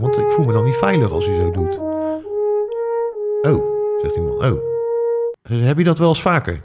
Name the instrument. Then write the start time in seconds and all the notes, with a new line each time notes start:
horn
0.02 G#4
0.45 A#4
1.09 G#4
1.56 G4
1.77 D#4
2.24 G#4
2.67 A#4
3.12 G#4
4.46 A#4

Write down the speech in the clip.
Want ik voel me dan niet veilig als u zo doet. Oh, zegt die man. Oh. Heb je dat wel eens vaker?